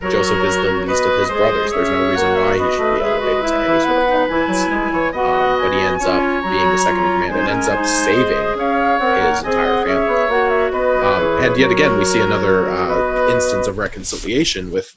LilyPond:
<<
  \new Staff \with { instrumentName = "flute" } { \time 4/4 \tempo 4 = 140 cis''2 dis''2 | e''4 fis''8 e''8 dis''4 e''8 dis''8 | e''4 fis''4 gis''2 | fis''4 gis''2 ais''4~ |
ais''4 gis''2 dis''4 | f''4 fis''4 gis''8 fis''8 e''4 | fis''8 e''8 dis''4 cis''2~ | cis''2 dis''2 | }
  \new Staff \with { instrumentName = "oboe" } { \time 4/4 ais'2 b'4 c''4 | cis''2 b'2~ | b'2.~ b'8 cis''8 | dis''2 cis''2~ |
cis''4 c''8 ais'8 c''2 | cis''2 dis''4 cis''4~ | cis''4 b'2 ais'4~ | ais'2 b'2 | }
  \new Staff \with { instrumentName = "clarinet" } { \time 4/4 fis'2. gis'4~ | gis'4 fis'2 gis'8 fis'8 | e'4. dis'8 e'2 | fis'2 f'4 fis'4 |
f'4 dis'8 cis'8 dis'4 gis'4~ | gis'4 ais'4 gis'2 | fis'2 gis'4 fis'4~ | fis'1 | }
  \new Staff \with { instrumentName = "bassoon" } { \time 4/4 fis2 b4 gis4 | cis'4 ais4 b8 a8 gis4~ | gis8 e8 b4 e8 fis8 gis8 e8 | b2 cis'4 fis4~ |
fis4 gis2. | cis'4 c'8 ais8 c'4 cis'8 b8 | ais4 b4 e4 fis4~ | fis2 b2 | }
>>